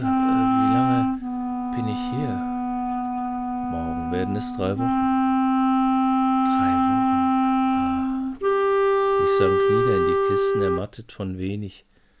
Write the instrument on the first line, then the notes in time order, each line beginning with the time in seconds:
clarinet
0.00 C4
1.17 B3
4.75 C4
8.41 G4